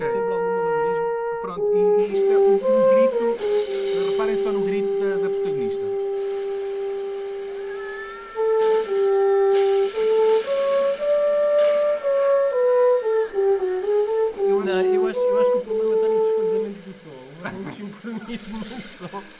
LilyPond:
\new Staff \with { instrumentName = "horn" } { \time 4/4 \tempo 4 = 115 ais'2. gis'4 | g'4 c''4 ais'8 gis'8 g'4~ | g'1~ | g'1 |
a'4 g'2 a'4 | cis''4 d''2 cis''4 | b'4 a'8 g'8 fis'8 gis'8 a'8 g'8 | fis'4 b'4 a'2 | }